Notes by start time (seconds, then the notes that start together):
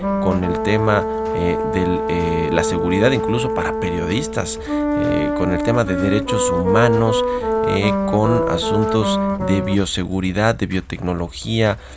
0.00 G3
0.40 A3
4.65 D4
5.84 C#4
6.25 B3
6.63 A#3
7.03 B3
7.40 A3
7.80 G3
8.21 E3
8.60 A3
8.99 G3
9.38 F#3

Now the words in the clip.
con el tema eh, de eh, la seguridad incluso para periodistas, eh, con el tema de derechos humanos, con asuntos de bioseguridad, de biotecnología,